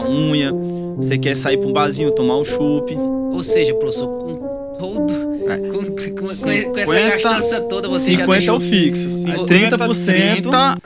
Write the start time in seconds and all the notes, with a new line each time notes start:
0.00 C4
0.48 F3
0.96 C3
1.45 G3
1.97 A3
2.47 B3
2.94 C4
3.47 A3
3.94 B3
4.40 C#4
4.94 D4
5.39 G3
6.41 C4
6.62 B3
6.87 A3
7.38 A#3
7.86 C4
8.36 F3